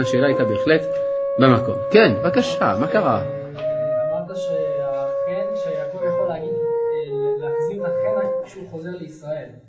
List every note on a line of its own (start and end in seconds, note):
0.00 0.71 C5
0.71 3.54 C#5
3.54 4.25 D#5
4.26 5.98 C#5
5.98 6.33 C5
6.38 7.07 A#4
7.07 7.39 G#4
7.39 7.74 A#4
7.77 8.48 C5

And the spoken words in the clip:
השאלה הייתה בהחלט במקום. כן, בבקשה, מה קרה? אמרת שהחן, שיעקב יכול להגיד, להחזיר את החן רק כשהוא חוזר לישראל.